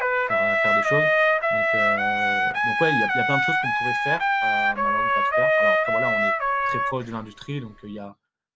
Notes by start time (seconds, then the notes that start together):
0.00 B4
0.29 E5
0.84 D#5
1.42 E5
1.97 F#5
2.54 G#5
3.09 F#5
3.63 G#5
4.19 G5
4.76 C#5
5.31 D#5
5.85 E5
6.39 C#5